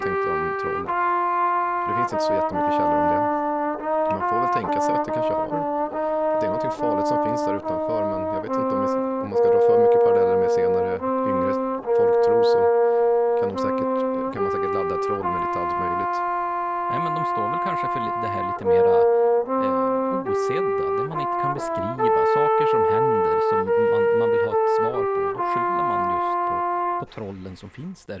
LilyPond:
\new Staff \with { instrumentName = "trombone" } { \time 4/4 \tempo 4 = 71 g'4 f'4. dis'8 d'4~ | d'8 dis'8 f'8 d'8 dis'8 d'8 dis'4 | d'4 dis'4 c'4 ais4~ | ais4 c'4 ais2 |
c'4 g'4 f'2~ | f'2 ais4 c'4 | g'4 f'8 e'8 a'2 | ais'4 a'8 g'8 f'2 | }